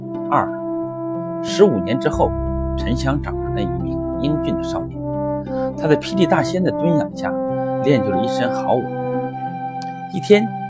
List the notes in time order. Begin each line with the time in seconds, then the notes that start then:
0.00 E4
3.27 F4
3.79 E4
4.93 D4
5.45 C4
5.75 D4
6.02 E4
6.58 D4
7.10 C4
8.79 B3